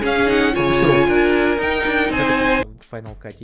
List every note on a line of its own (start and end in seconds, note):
0.00 0.26 C#4
0.00 0.56 C#4
0.00 0.53 G#4
0.00 0.29 F5
0.26 0.51 D#4
0.26 0.55 F#5
0.51 1.07 C#3
0.51 1.57 F4
0.51 1.07 C#5
0.51 1.60 G#5
1.07 1.58 D4
1.07 2.12 A#4
1.58 1.84 D#4
1.58 2.63 D#4
1.58 2.11 G5
1.86 2.09 D4
2.09 2.62 C4
2.09 2.63 C5
2.09 2.63 G#5